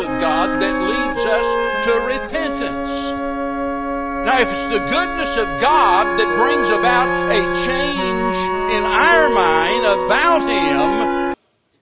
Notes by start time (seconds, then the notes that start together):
0.00 C4 D#4 D#5 G#5
0.60 C#5
1.14 A#3 G#4 C5
1.71 G#3
2.29 C#4 C#5 F5
5.67 C#3 F4 G#5
6.27 D#3
6.81 F3
7.93 F#3 F#4 A#5
8.51 G#3
9.08 A#3
9.63 B3
10.22 C#4 F4 G#5
10.79 B4